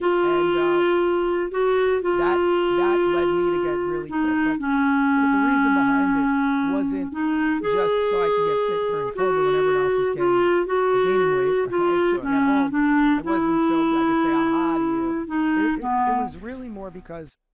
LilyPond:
\new Staff \with { instrumentName = "clarinet" } { \time 4/4 \tempo 4 = 118 f'2. fis'4 | f'1 | dis'4 cis'2.~ | cis'2 dis'4 gis'4~ |
gis'2 fis'2 | f'4 fis'2 f'4 | cis'4 d'4 e'2~ | e'2 dis'4 b4 | }